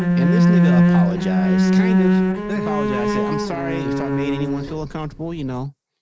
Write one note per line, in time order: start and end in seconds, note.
0.00 1.15 F3
1.20 2.35 F#3
2.35 3.50 G#3
3.50 4.66 C#3